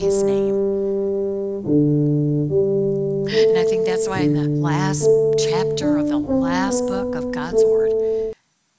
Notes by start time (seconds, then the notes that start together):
0.00 G3
1.65 D3
2.48 G3
3.31 A3
4.15 D3
5.00 A3
5.80 D4
6.27 C4
6.67 B3
7.51 A3